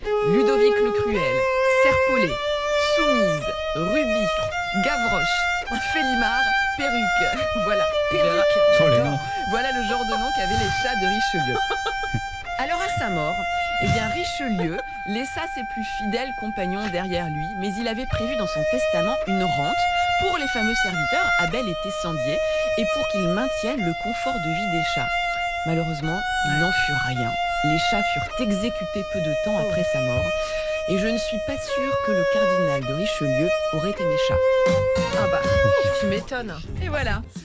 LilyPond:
\new Staff \with { instrumentName = "violin" } { \time 4/4 \tempo 4 = 53 gis'4 c''4 d''4 dis''4 | f''4 g''4 f''8 dis''8 d''4 | g''2. f''4~ | f''4 g''2. |
dis''4 f''4 fis''8 f''8 dis''4~ | dis''4 f''2 fis''4 | f''4 dis''2. | cis''4 dis''4 c''4 cis''4 | }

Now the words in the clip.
Ludovic le Cruel, Serpollet, Soumise, Ruby, Gavroche, Félimard, Perruque. Voilà. Perruque. Oh, les noms. voilà le genre de nom qu'avaient les chats de Richelieu. Alors à sa mort, eh bien Richelieu laissa ses plus fidèles compagnons derrière lui, mais il avait prévu dans son testament une rente pour les fameux serviteurs Abel et Tessandier et pour qu'ils maintiennent le confort de vie des chats. Malheureusement, il n'en fut rien Les chats furent exécutés peu de temps Oh. après sa mort. Et je ne suis pas sûre que le cardinal de Richelieu aurait aimé chat. Ah bah, ouf, tu m'étonnes. Et voilà,